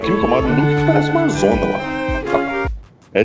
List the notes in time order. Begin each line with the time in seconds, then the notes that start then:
0.00 A3 E4 A4 C#5
0.43 D3 D4 F#5
1.33 G3 B4 G5
1.77 C4 D#4 C5
2.23 C#4 F4 G#4 F5
2.48 G4 A#4